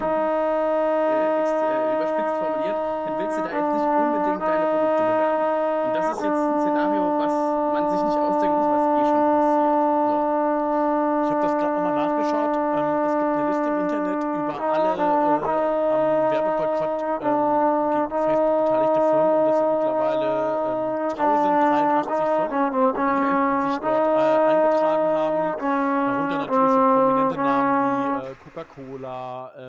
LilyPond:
\new Staff \with { instrumentName = "trombone" } { \time 4/4 \tempo 4 = 68 dis'1 | d'4 dis'2 d'4~ | d'1~ | d'1~ |
d'8 dis'8 d'8 dis'2 d'8~ | d'8 dis'2.~ dis'8 | d'4 dis'8 cis'16 c'16 cis'4 dis'4~ | dis'4 cis'4 c'4 cis'4 | }